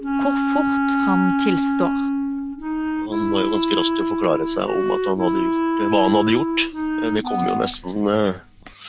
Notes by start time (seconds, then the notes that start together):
0.00 C#4
2.58 D#4
3.08 E4
4.64 F#4
5.15 E4
6.71 D#4
7.20 B3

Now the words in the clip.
Hvor fort han tilstår. Han var jo ganske rask til å forklare seg om at han hadde gjort, hva han hadde gjort. Det kom jo nesten